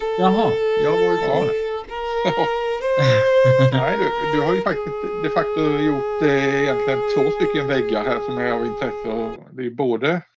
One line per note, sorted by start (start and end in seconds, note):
0.00 1.84 A4
1.89 2.81 A#4
2.81 3.71 C5
3.71 4.65 A#4
4.70 9.36 G#4